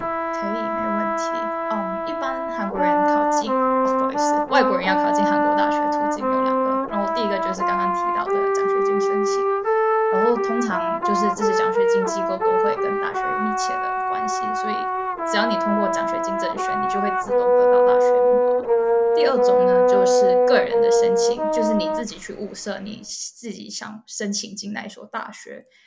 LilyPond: \new Staff \with { instrumentName = "trombone" } { \time 4/4 \tempo 4 = 87 e'1 | d'4 c'4 d'8 c'8 d'4~ | d'4 c'4 e'4 f'4 | g'2 a'4 g'8 e'8 |
f'8 a'8 ais'8 e'8 a'8 g'8 fis'4~ | fis'2 e'2 | fis'4 b2 ais4 | b2 ais4 dis'4 | }